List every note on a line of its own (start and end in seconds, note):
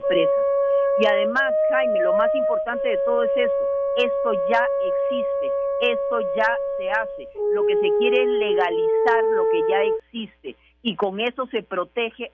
0.00 1.33 C#5
1.35 2.69 D#5
2.69 7.35 C#5
7.35 8.67 G#4
8.67 10.00 A4